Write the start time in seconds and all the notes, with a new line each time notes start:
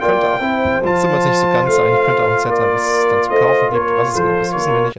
0.00 A#3 F4 D5 G5
0.39 C4 E4 C5
0.83 F3 F4 A5
1.65 A3 F5
2.46 A#3 A#4 D5
3.29 A3 C5 D#5
3.70 A#3 A#4 C#5
4.11 F3 A4 C5
4.51 A#3 A#4 C#5